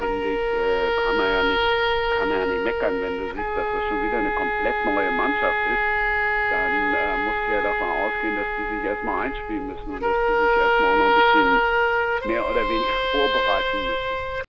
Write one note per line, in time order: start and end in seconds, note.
0.00 3.33 A#4
3.36 10.01 G#4
10.01 12.21 A#4
12.21 14.43 C5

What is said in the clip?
finde ich, äh, kann man ja nicht, kann man ja nicht meckern, wenn du siehst, dass das schon wieder eine komplett neue Mannschaft ist. Dann äh, musst du ja davon ausgehen, dass die sich erstmal einspielen müssen und dass die sich erstmal auch noch ein bisschen mehr oder weniger vorbereiten müssen.